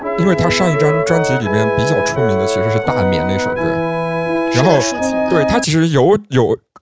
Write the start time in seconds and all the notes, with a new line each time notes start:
0.00 C#4 E4 G#4 E5
0.36 B3
0.71 A3 C#5
1.06 D#4 F#5
1.42 G#3 E4 B4 G#5
2.13 A3 C#5 F#5
2.83 B3 D#4 B4
3.55 E3 E4 G#5
4.25 E4
4.61 C#5
4.93 C4 D#4 D#5